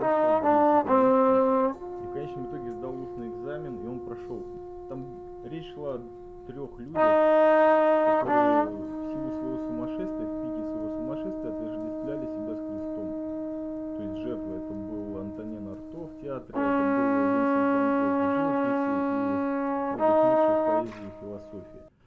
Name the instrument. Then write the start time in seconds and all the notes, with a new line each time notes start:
trombone
0.00 D#4
0.42 D4
0.87 C4
1.73 F4
6.94 D#4
8.26 D4
8.66 D#4
16.54 C#4
19.98 D#4